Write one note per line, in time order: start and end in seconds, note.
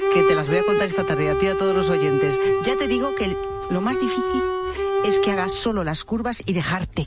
0.00 0.43 G4
0.47 0.90 G#4
0.90 3.89 G4
3.89 4.75 F#4
4.75 5.61 G4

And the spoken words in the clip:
que te las voy a contar esta tarde a ti y a todos los oyentes. Ya te digo que lo más difícil es que hagas solo las curvas y dejarte